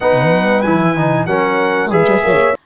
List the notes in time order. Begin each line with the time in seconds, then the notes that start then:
0.00 B3 D#4 B4 F#5
0.61 E3 E4 G#5
0.96 D#4
1.26 F#3 C#4 A#4 F#5
1.90 G#3 G#4 B4 E5
2.23 A#3 C#5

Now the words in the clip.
哦，那我们就是